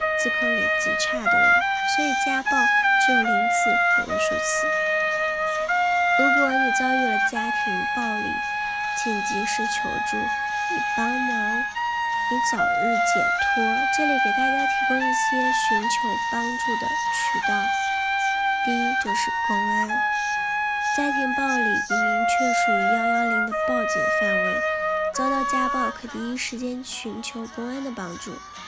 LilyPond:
\new Staff \with { instrumentName = "trumpet" } { \time 4/4 \tempo 4 = 74 dis''4. f''8 g''4 gis''8 g''8 | f''4 dis''2 f''4 | g''4 gis''2.~ | gis''2~ gis''8 ais''4 f''8~ |
f''8 g''2 a''4 ais''8~ | ais''4. g''2 ais''8~ | ais''8 gis''2~ gis''8 f''4~ | f''4 dis''2 cis''4 | }